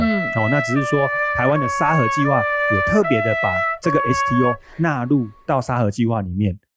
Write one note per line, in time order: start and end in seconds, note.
0.00 0.75 E5
0.75 1.51 D5
1.53 2.24 C#5
2.24 3.00 D5
3.03 3.79 E5
3.83 4.59 C#5